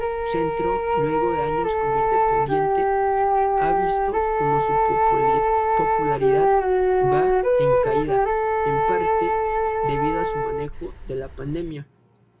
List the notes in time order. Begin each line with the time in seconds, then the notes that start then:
0.00 A#4
1.64 A4
2.47 G4
4.12 A4
6.19 G4
6.60 F#4
7.43 B4
7.83 A4
8.07 G4
8.25 A4